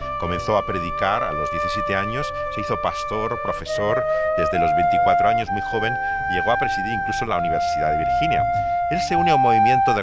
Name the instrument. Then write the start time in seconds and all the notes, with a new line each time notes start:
flute
0.00 D5
3.65 D#5
4.52 F5
5.45 G5
7.28 F5
9.07 G5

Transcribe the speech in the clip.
Comenzó a predicar a los 17 años, se hizo pastor, profesor, desde los 24 años, muy joven, llegó a presidir incluso la Universidad de Virginia. Él se une a un movimiento de